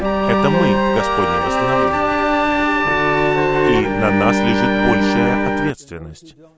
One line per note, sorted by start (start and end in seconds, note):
0.00 0.95 G3
0.00 2.86 G4
0.00 0.48 D5
0.00 1.92 A#5
0.52 0.97 C5
0.97 1.41 A#3
0.97 3.34 D5
1.41 1.89 C4
1.92 2.85 D4
1.92 3.83 A5
2.85 3.80 D3
2.85 3.84 F#4
3.34 3.82 C5
3.82 5.70 G3
3.82 5.70 D4
3.82 5.70 A#4
3.82 5.70 G5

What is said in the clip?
Это мы в Господнем восстановлении. И на нас лежит большая ответственность,